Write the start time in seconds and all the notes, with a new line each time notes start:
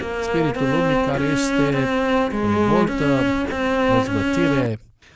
0.00 A#3
0.55 C4
1.17 C#4
1.72 C4
2.31 G#3
2.87 C#4
3.51 C4
4.06 C#4